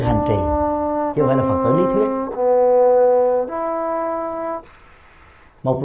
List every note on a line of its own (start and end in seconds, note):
0.00 1.15 D4
1.15 2.31 C4
2.34 3.47 B3
3.47 4.63 E4